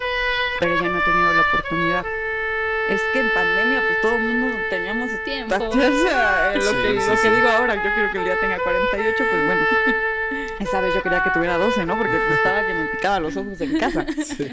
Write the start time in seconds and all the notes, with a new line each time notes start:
0.00 B4
0.62 C#5
0.83 D5
1.63 C#5
2.03 A4
5.71 B4
6.12 F#4
6.53 B4
6.95 A4
7.75 G#4
8.16 A4
8.57 B4
8.96 A4
10.64 B4
11.03 F#4
11.45 B4
11.87 A4